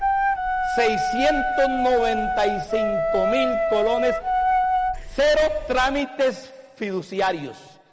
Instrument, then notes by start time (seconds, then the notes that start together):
flute
0.00 G5
0.35 F#5
2.68 E5
4.20 F#5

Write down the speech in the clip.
695 mil colones, cero trámites fiduciarios